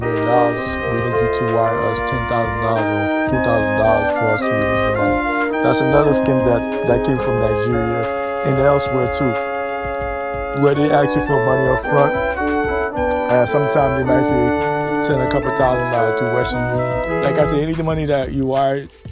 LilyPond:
<<
  \new Staff \with { instrumentName = "trumpet" } { \time 4/4 \tempo 4 = 109 dis''2. d''4~ | d''4 g''4 gis''4 g''8 f''8 | dis''4 f''4 g''4 gis''4~ | gis''2 f''2~ |
f''2.~ f''8 fis''8 | gis''8 a''4 g''4 fis''4 g''8~ | g''4. fis''2 e''8 | a''8 gis''8 fis''4. e''4. | }
  \new Staff \with { instrumentName = "horn" } { \time 4/4 ais'4 c''2 ais'4~ | ais'2 c''4 d''4 | c''4. ais'4. c''4 | gis'4 c''4 cis''2~ |
cis''2.~ cis''8 b'8~ | b'8 cis''4 b'4 a'4 b'8~ | b'8 cis''4 a'2~ a'8~ | a'8 b'8 cis''4 b'2 | }
  \new Staff \with { instrumentName = "trombone" } { \time 4/4 g'2 f'2~ | f'4 dis'2 d'4 | g'4 f'4 dis'2~ | dis'4 gis'2.~ |
gis'2.~ gis'8 fis'8~ | fis'8 e'4 d'8 e'8 fis'8 e'8 d'8~ | d'8 e'4 d'2~ d'8 | e'2 dis'4 gis'4 | }
  \new Staff \with { instrumentName = "tuba" } { \time 4/4 dis'8 d'8 c'8 ais8 a4 ais4~ | ais4 dis'4 c'4 b4 | c'4 d'4 dis'4 c'4~ | c'16 cis'16 c'8 gis4 cis'2~ |
cis'2.~ cis'8 d'8~ | d'8 a4 b8 cis'8 d'8 cis'8 b8~ | b8 a4 d'4 d8 d'4 | cis'8 b8 a4 b4 e4 | }
>>